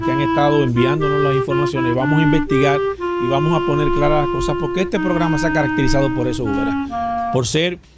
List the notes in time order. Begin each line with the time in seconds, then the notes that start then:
0.00 E4
0.73 F4
0.97 G4
1.47 F4
1.72 E4
1.97 D4
2.46 G4
2.98 F4
4.92 D#4
6.40 C#4
6.88 A#3